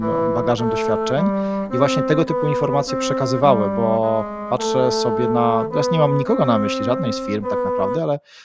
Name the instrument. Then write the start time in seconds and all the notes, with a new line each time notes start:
bassoon
0.00 E3
0.57 A3
1.15 G3
1.69 C4
2.26 B3
2.86 C4
3.43 G3
4.00 G#3
4.57 A3
5.69 B3
6.25 C4
7.42 B3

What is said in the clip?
bagażem doświadczeń i właśnie tego typu informacje przekazywały, bo patrzę sobie na, teraz nie mam nikogo na myśli, żadnej z firm tak naprawdę, ale